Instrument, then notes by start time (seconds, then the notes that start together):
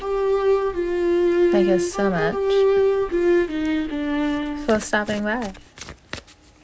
viola
0.00 G4
0.73 F4
1.93 G4
2.14 G#4
2.31 G4
3.10 F4
3.48 D#4
3.90 D4